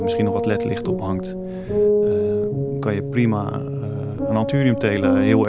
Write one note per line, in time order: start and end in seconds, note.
0.00 0.83 A#3
0.84 1.67 F#3
1.67 2.51 G#3
2.51 4.17 C#3
4.19 5.00 C#4
5.00 5.42 C4